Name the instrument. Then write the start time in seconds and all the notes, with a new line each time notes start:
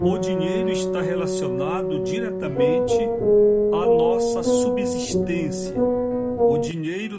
tuba
0.00 F#3
2.56 B3
2.88 A#3
3.21 G#3
3.82 A#3
4.44 B3
5.12 F#3
5.75 B3
6.37 A#3